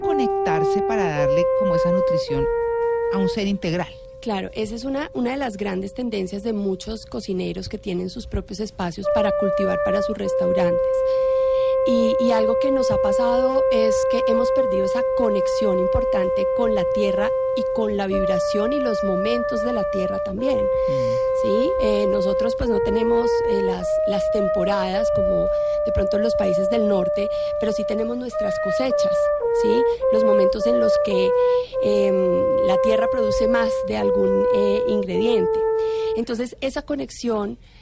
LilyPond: \new Staff \with { instrumentName = "horn" } { \time 4/4 \tempo 4 = 53 g'4 c''4 ais'4 c''4~ | c''1 | d''4 c''2.~ | c''1 |
d''2 c''2 | ais'4 dis''4 d''2~ | d''4 dis''8 d''8 ais'8 c''8 d''8 b'8 | c''2 b'4 a'4 | }